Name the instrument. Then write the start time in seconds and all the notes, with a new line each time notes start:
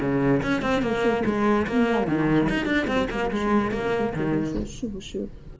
cello
0.00 C#3
0.42 C#4
0.61 C4
0.82 A#3
1.25 G#3
1.66 A#3
2.07 D#3
2.49 D#4
2.65 D4
2.87 C4
3.10 A#3
3.30 G#3
3.71 A#3
4.14 D#3